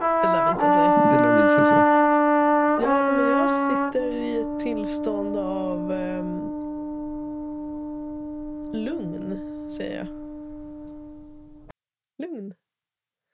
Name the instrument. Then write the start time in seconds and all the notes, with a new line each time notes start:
trombone
0.00 E4
0.59 D4
2.83 C#4
3.92 D4